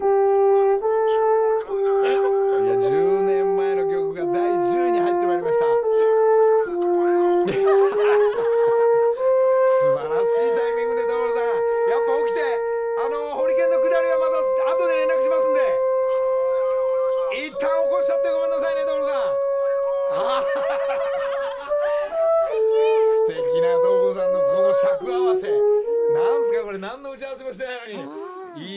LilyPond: \new Staff \with { instrumentName = "horn" } { \time 4/4 \tempo 4 = 72 g'4 a'4 g'2~ | g'4 f'4. ais'8 a'4 | f'4 g'8 gis'8 ais'4 c''4 | ais'1 |
c''1~ | c''4 cis''2.~ | cis''2 d''8 e''8 a'4 | b'4 cis''4 fis'8 gis'8 ais'4 | }